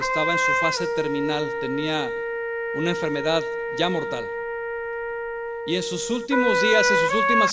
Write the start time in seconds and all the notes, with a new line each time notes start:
0.00 C5
0.76 A#4
6.31 B4
7.09 C#5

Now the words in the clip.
estaba en su fase terminal, tenía una enfermedad ya mortal. Y en sus últimos días, en sus últimas